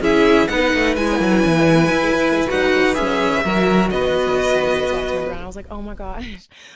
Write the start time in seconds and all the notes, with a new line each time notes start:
0.00 C#4 E4 G#4 E5
0.47 B3 D#4 B4 F#5
0.74 A3
0.95 G#3 E4 G#5
1.19 F#3
1.44 E3
1.89 E4
2.47 D#4 F#4 F#5
2.94 C#4 G#4 E5
3.43 F#3 F#4 A#4
3.90 B3 B4 D#5